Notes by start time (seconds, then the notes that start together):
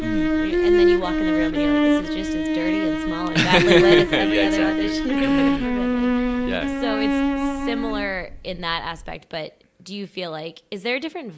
0.00 D#4
0.51 F4
1.02 D#4
1.53 D4
2.02 D#4
3.57 F4
4.07 D#4
5.09 C#4
5.59 B3
6.60 C#4